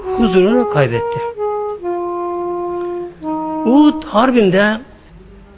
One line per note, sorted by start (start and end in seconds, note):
0.00 0.44 F#4
0.44 0.88 G#4
0.88 1.33 A#4
1.33 1.77 G#4
1.77 3.13 F4
3.19 4.10 D#4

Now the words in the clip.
huzurunu kaybetti. Uhud Harbi'nde